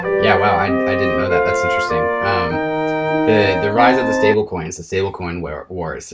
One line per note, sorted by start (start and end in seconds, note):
0.00 0.66 G3
0.00 1.26 G4
0.00 0.62 B4
0.00 0.65 D5
0.66 1.27 C4
0.66 1.89 C5
0.66 1.27 D#5
1.27 1.88 A3
1.27 2.50 F4
1.27 1.89 F5
1.88 2.49 A#3
1.88 3.74 A#4
1.88 2.50 D5
2.49 3.10 D#3
2.49 4.34 D#4
2.49 3.74 G5
3.10 3.40 D#4
3.44 3.74 C#4
3.74 4.34 C4
3.74 4.34 C5
3.74 4.34 A5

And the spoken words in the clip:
Yeah, wow, I, I didn't know that. That's interesting. Um, the the rise of the stablecoins, the stablecoin wars.